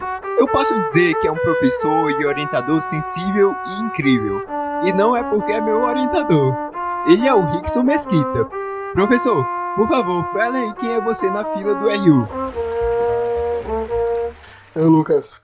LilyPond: \new Staff \with { instrumentName = "trombone" } { \time 4/4 \tempo 4 = 134 fis'8 g'8 a'4 g'8 a'8 b'4 | a'4 fis'2.~ | fis'4 g'4 d'4. cis'8 | d'2. f'4 |
d'4 dis'8 d'8 c'4 g'4 | f'1 | fis'4 f'8 dis'8 cis'4. c'8 | ais2~ ais8 a8 ais4 | }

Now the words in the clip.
Eu posso dizer que é um professor e orientador sensível e incrível. E não é porque é meu orientador. Ele é o Rickson Mesquita. Professor, por favor, fala aí quem é você na fila do RU. Oi, Lucas.